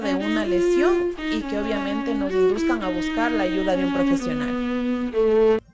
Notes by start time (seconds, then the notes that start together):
0.01 C#4
0.20 D#4
0.44 F4
1.17 D#4
1.40 C#4
2.29 F#4
2.56 E4
2.81 D#4
3.72 C#4
4.19 B3
5.12 A3